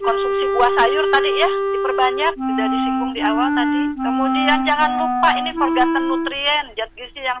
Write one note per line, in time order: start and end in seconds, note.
0.00 2.36 G4
2.36 3.15 C4
3.15 3.94 D4
3.94 4.73 C4
4.75 5.52 B3
5.52 6.31 E4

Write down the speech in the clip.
konsumsi buah sayur tadi ya, diperbanyak, sudah disinggung di awal tadi. Kemudian jangan lupa ini forgotten nutrien, zat gizi yang